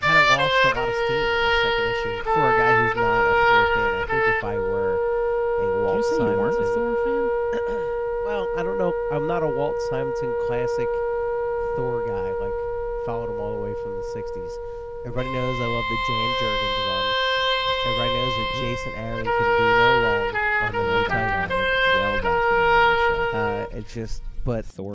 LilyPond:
\new Staff \with { instrumentName = "oboe" } { \time 4/4 \tempo 4 = 81 d''8 c''8 ais'2 a'4 | ais'4. a'8 ais'2~ | ais'1~ | ais'1~ |
ais'1~ | ais'8 c''2.~ c''8~ | c''2 ais'4. gis'8 | ais'8 g'8 c''4 ais'2 | }